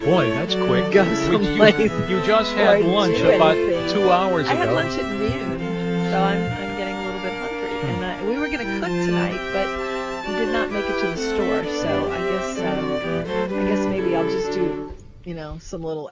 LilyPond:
<<
  \new Staff \with { instrumentName = "violin" } { \time 4/4 \tempo 4 = 129 cis''4 d''4 e''4 fis''4 | e''2 c''2 | d''4 e''2. | f''1~ |
f''2 g''4 a''4 | g''4 a''2 g''4 | fis''8 e''8 d''4 e''4 d''4~ | d''8 c''8 b'4 a'2 | }
  \new Staff \with { instrumentName = "violin" } { \time 4/4 a'1 | gis'8 a'8 b'4 a'2 | g'1 | a'2 ais'2~ |
ais'2. c''8 d''8 | e''2 d''8 c''8 b'4 | a'4. g'4. a'8 fis'8 | g'8 a'8 d'4 e'4 d'4 | }
  \new Staff \with { instrumentName = "viola" } { \time 4/4 e'4 fis'4 e'4 d'8. cis'16 | b2 e'4. f'8 | e'8 d'8 c'2.~ | c'2 d'2~ |
d'2~ d'8 e'8 f'4 | g'2 fis'4 g'4 | c'4 d'4 c'2 | b8 a8 g2 fis4 | }
  \new Staff \with { instrumentName = "cello" } { \time 4/4 a4 fis4 cis4 d4 | e8 c'8 gis4 a2 | b4 c'2 c4 | f2 ais2~ |
ais2~ ais8 g8 f4 | c'2 d'4 e'4 | a4 b4 c'4 fis8 d8 | e8 fis8 g4 cis4 d4 | }
>>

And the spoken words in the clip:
Boy, that's quick. Go someplace you, you just had lunch about two hours I ago. I had lunch at noon, so I'm I'm getting a little bit hungry, Hmm. and I, we were gonna cook tonight, but did not make it to the store. So Hmm. I guess uh, I guess maybe I'll just do, you know, some little